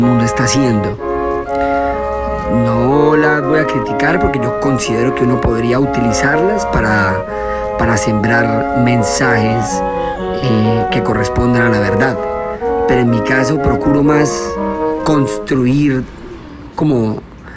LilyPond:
<<
  \new Staff \with { instrumentName = "flute" } { \time 4/4 \tempo 4 = 124 dis''2 cis''4 f''4 | dis''2 cis''4 dis''4 | f''4 dis''4 cis''2 | f''2 dis''2~ |
dis''4 f''2 fis''4 | gis''4 cis''4 fis''4 dis''4~ | dis''4 e''4 fis''4 dis''4 | f''8 dis''8 cis''2 c''4 | }
  \new Staff \with { instrumentName = "horn" } { \time 4/4 c''2 gis'4 cis''4~ | cis''4 c''4 ais'4 gis'4~ | gis'1 | cis''2. c''4~ |
c''4 cis''2. | b'4 ais'8 b'8 cis''8 ais'8 b'4~ | b'2 ais'4 gis'4~ | gis'4 ais'2 gis'4 | }
  \new Staff \with { instrumentName = "saxophone" } { \time 4/4 gis'2 f'4 gis'4~ | gis'2 f'8 fis'8 f'8 dis'8~ | dis'8 cis'4 c'8 f'2 | gis'4 ais'2 gis'4~ |
gis'2. cis'4~ | cis'4 fis'2.~ | fis'4 gis'4 cis'4 dis'4 | cis'8 dis'8 f'4 dis'2 | }
  \new Staff \with { instrumentName = "bassoon" } { \time 4/4 gis2 cis4 cis'4 | gis2 ais4 c'4 | cis'4 gis4 cis2 | cis'8 c'8 ais8 gis8 fis4 gis4~ |
gis4 cis'4. b8 ais8 gis8 | fis8 f8 fis8 gis8 ais8 fis8 b4~ | b8 ais8 gis4 ais4 c'4 | cis'8 c'8 ais8 gis8 g8 dis8 gis4 | }
>>